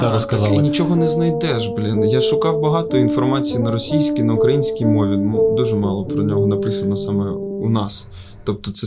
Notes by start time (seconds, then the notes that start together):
0.00 C#4
0.47 D4
0.96 A#3
1.94 A3
2.89 D4
3.50 B3
3.60 C#4
3.89 D4
4.34 A3
4.81 D4
5.33 A3
5.82 F#3
6.07 D3
6.30 G3